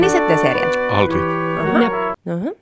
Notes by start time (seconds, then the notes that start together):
0.00 D4 F#4 A4 D5
0.52 B3 B4
1.05 E3 G4 C#5
1.60 F#3 F#4 A#4
1.92 E4